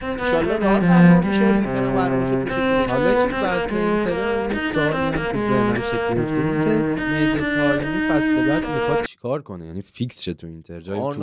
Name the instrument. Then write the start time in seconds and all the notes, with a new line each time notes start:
cello
0.01 C4
0.18 B3
0.44 A3
0.61 G3
0.81 F3
1.22 G3
1.64 C3
2.49 C4
2.89 B3
3.31 C4
3.48 A#3
3.69 G#3
4.08 A#3
4.53 D#4
4.74 D4
4.92 C4
5.15 A#3
5.34 G#3
5.76 A#3
6.16 D#3
6.97 D#4
7.39 D4
7.82 D#4
8.63 A#3